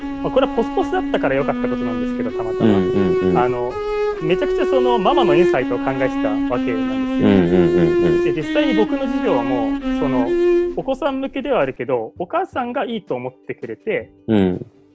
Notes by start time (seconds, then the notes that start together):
0.00 C#4
1.38 B3
2.30 F#4
3.70 G#4
4.18 F#4
5.09 F4
5.59 C#4
6.51 C4
7.44 F4
8.42 D#4
8.87 C#4
9.81 C4
10.26 F4